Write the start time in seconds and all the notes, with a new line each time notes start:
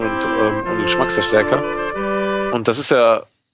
0.00 C4 E4 G4 C5
0.62 F3 F4 A4
1.28 D3 D5
1.62 B4
1.76 C5
1.92 G3 G4 B4